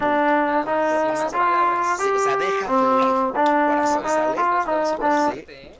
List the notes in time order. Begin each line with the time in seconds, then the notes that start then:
0.00 D4
0.65 D#4
1.33 F4
1.98 G4
2.67 C4
3.35 D4
4.04 D#4
4.36 F4
4.65 D#4
5.01 D4